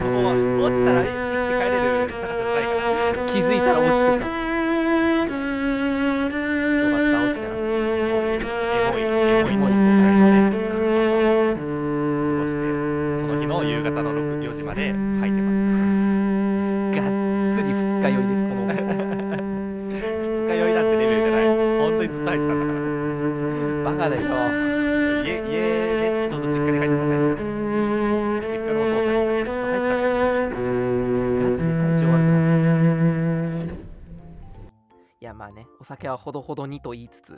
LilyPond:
\new Staff \with { instrumentName = "cello" } { \time 4/4 \tempo 4 = 57 b,4 b4 ais4 b4 | e'4 cis'4 d'4 a4 | ais8 a8 g4 a4 d4~ | d2 g2~ |
g2. a4~ | a4 d2 d'4 | a4 d4 gis4 a4 | b4 b,4 e2 | }